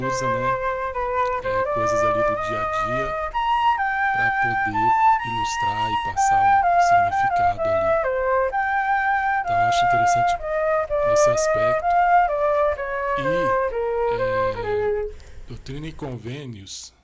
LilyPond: \new Staff \with { instrumentName = "flute" } { \time 4/4 \tempo 4 = 127 c''2 b'4 c''8 d''8~ | d''4 dis''2 ais''4 | g''2 a''4 ais''4~ | ais''4 g''4 f''4 g''8 f''8 |
e''4 c''4 g''2 | f''2 dis''4 d''4 | dis''4 f''4 d''4 cis''4 | c''4 ais'4 c''8. ais'16 gis'4 | }